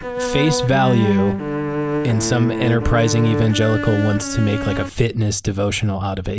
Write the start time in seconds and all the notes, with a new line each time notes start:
0.02 B3
0.69 G3
1.38 D3
2.11 A2
2.79 D3
3.50 D4
4.20 C#4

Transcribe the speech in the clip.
face value in some enterprising evangelical wants to make like a fitness devotional out of it.